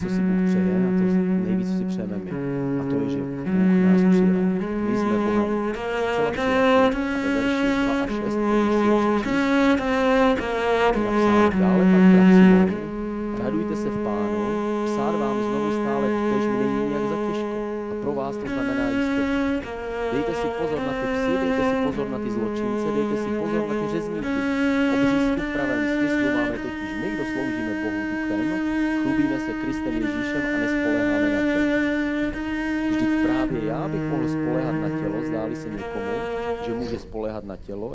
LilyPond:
\new Staff \with { instrumentName = "cello" } { \time 4/4 \tempo 4 = 52 fis2 cis4 fis4 | gis4 ais8 c'8 cis'4 gis4 | cis'8 c'8 ais8 gis8 fis4 gis4~ | gis1 |
cis'4 ais4 c'4 gis4~ | gis4 cis'4 d'4 dis'4~ | dis'2 d'2 | dis'4 dis2 ais4 | }